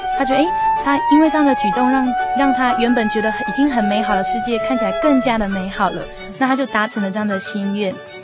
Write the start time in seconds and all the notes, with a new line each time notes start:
0.00 F#5
0.22 G5
0.42 A5
0.83 A#5
1.24 G#5
2.04 F#5
2.85 G#5
3.69 F#5
4.50 E5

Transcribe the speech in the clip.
他觉得，诶，他因为这样的举动让，让他原本觉得已经很美好的世界看起来更加的美好了，那他就达成了这样的心愿。